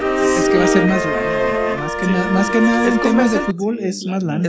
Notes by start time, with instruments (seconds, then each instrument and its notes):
0.00 cello C4 D#4, violin G4, trumpet D#5
0.44 cello A#3
0.89 cello A3 F4, violin C5
1.76 cello A#3, violin A#4, trumpet D5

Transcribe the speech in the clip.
Es que va a ser más lana. Más que, Sí. nada, más que nada Es en temas de comerse el- fútbol sí, es más lana.